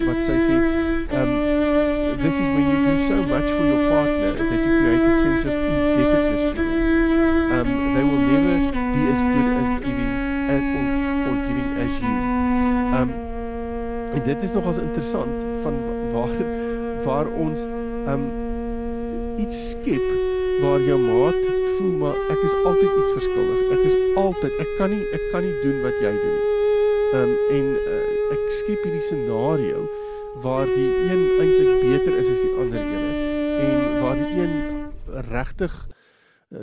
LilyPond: \new Staff \with { instrumentName = "viola" } { \time 4/4 \tempo 4 = 55 e'4 d'4 cis'4 d'4 | e'4 d'4 e'4 cis'4 | b4 cis'2 b4 | ais1~ |
ais2~ ais16 fis'4.~ fis'16~ | fis'16 g'4 fis'4 gis'4.~ gis'16~ | gis'1 | fis'2 d'2 | }